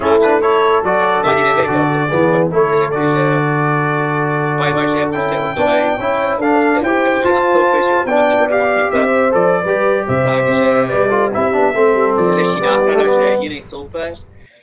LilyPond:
<<
  \new Staff \with { instrumentName = "trumpet" } { \time 4/4 \tempo 4 = 143 a'8 b'8 cis''4 d''4 e''4 | d''2 cis''4 d''4~ | d''1~ | d''16 g''2. f''8.~ |
f''16 g''4 a''2 g''8.~ | g''16 f''4 e''4 d''4.~ d''16 | e''2 d''4 e''4~ | e''4 d''2. | }
  \new Staff \with { instrumentName = "horn" } { \time 4/4 e'4 a'2.~ | a'4 gis'4 a'2~ | a'1~ | a'4~ a'16 d''4 cis''4 a'8.~ |
a'16 c''2. d''8.~ | d''4~ d''16 c''4.~ c''16 b'4 | c''2 b'8 a'8 g'4 | a'2 g'2 | }
  \new Staff \with { instrumentName = "trombone" } { \time 4/4 cis'8 d'8 e'4 fis'4 g'4 | fis'4 b4 e'4 fis'4~ | fis'1~ | fis'16 e'4 d'4 e'4 d'8.~ |
d'16 g'4 f'2 d'8.~ | d'16 g'2 a'8. g'4~ | g'2~ g'8 f'8 e'8 d'8 | c'2 b8. a16 b4 | }
  \new Staff \with { instrumentName = "tuba" } { \time 4/4 a2 fis4 cis4 | d4 e4 a4 d4~ | d2.~ d16 d'8.~ | d'16 cis'4 b4 cis'4 d'8.~ |
d'16 e'4 f'2 b8.~ | b4~ b16 c'4 f8. g4 | c4 c'4 g4 c'8 b8 | a8 g8 f4 g2 | }
>>